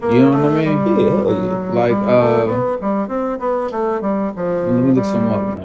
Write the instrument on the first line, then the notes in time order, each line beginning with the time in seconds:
bassoon
0.01 A#3
0.31 A3
0.64 G3
1.25 F#3
1.88 G3
2.19 A3
2.46 B3
2.81 G3
3.08 C4
3.39 B3
3.71 A3
4.01 G3
4.36 F3
4.95 G3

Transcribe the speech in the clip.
You know what I mean? Yeah, hell yeah. Like uh, let me look some up, man.